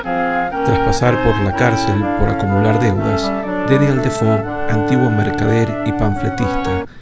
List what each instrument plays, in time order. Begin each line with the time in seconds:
0.00 bassoon F3, clarinet C4, oboe G#4, flute F5
0.49 bassoon A#3, clarinet C#4, oboe A#4, flute G5
0.97 bassoon C4, clarinet D#4, oboe C5, flute G#5
1.47 bassoon C#4, clarinet E4, oboe A#4, flute G5
1.73 oboe A4
1.99 bassoon D4, flute F5
2.23 bassoon C#4
2.47 bassoon B3, clarinet D4
2.95 bassoon A3, clarinet C#4, flute E5
3.21 bassoon G3
3.42 bassoon F#3, clarinet D4, flute D5
3.68 bassoon G3
3.94 bassoon A3, flute E5
4.18 clarinet C#4
4.42 bassoon D3, clarinet D4, flute F#5
5.39 bassoon D4
5.66 flute E5
5.86 flute F#5
6.15 bassoon C#4
6.35 bassoon B3, clarinet C#4, oboe C#5
6.63 bassoon A#3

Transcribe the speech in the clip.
Tras pasar por la cárcel por acumular deudas, Daniel Defoe, antiguo mercader y panfletista,